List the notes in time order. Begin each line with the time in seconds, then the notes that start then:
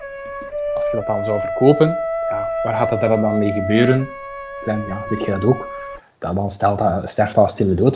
0.00 C#5
0.50 D5
1.00 E5
3.98 C#5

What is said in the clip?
als je dat dan zou verkopen, ja, waar gaat dat dan mee gebeuren? En, ja, weet je dat ook? Dat dan stelt dat, sterft dat stille dood.